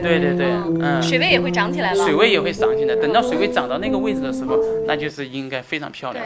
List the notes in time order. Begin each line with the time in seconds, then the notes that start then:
0.00 F3
0.64 E3
1.29 F3
1.89 G3
2.57 A3
3.19 B3
3.84 C4
4.47 A3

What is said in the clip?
对对对，嗯。水位也会涨起来吧？水位也会涨起来，等到水位涨到那个位置的时候，那就是应该非常漂亮。